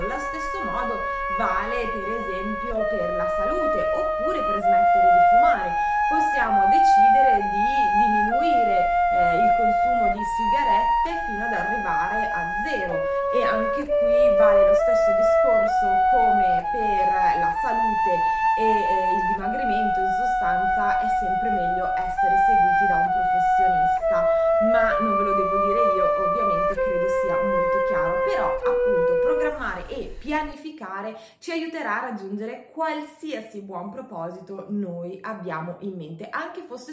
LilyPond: \new Staff \with { instrumentName = "flute" } { \time 4/4 \tempo 4 = 65 cis''2. dis''4~ | dis''4 f''4 gis''4 g''4 | gis''4 f''2 ais''4 | gis''2 cis''4 d''4 |
e''4 fis''4 gis''4 a''4~ | a''4 fis''2. | g''4 fis''4 e''4 d''4~ | d''4 c''2 b'4 | }